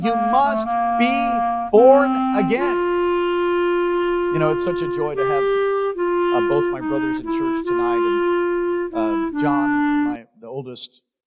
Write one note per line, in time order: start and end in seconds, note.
0.00 0.42 A#3
0.43 0.64 A3
0.64 1.70 A#3
1.73 2.56 C4
2.56 5.10 F4
5.14 5.95 G4
5.95 6.76 F4
6.76 7.19 D#4
7.23 7.63 E4
7.63 8.90 F4
8.90 9.31 E4
9.31 10.16 D4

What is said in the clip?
You must be born again. You know, it's such a joy to have uh, both my brothers in church tonight and uh, John, my the oldest